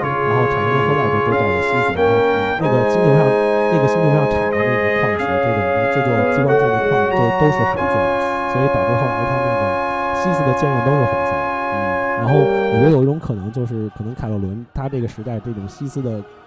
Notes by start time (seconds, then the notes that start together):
0.00 C#3 F4 G#4 C#5
1.29 C#4 F5
1.94 A#3 C#4 A#4 G5
2.60 G#3 D#4 C5 G#5
4.52 D#5
4.58 G#4
5.18 C#4 C#5 F5
6.16 B3
6.46 A3 F#4 F#5
6.78 G#3
7.10 F#3 A#5
7.76 C#4 F4 G#5
12.27 G3 A#3 G5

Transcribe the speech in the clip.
然后产生了后代就都叫做西斯。然后嗯那个星球上，那个星球上产的那个矿石，这种能制作激光剑的矿，就都是红色的，所以导致后来他那个西斯的剑刃都是红色的。嗯然后我觉得有一种可能就是，可能凯洛伦他这个时代这种西斯的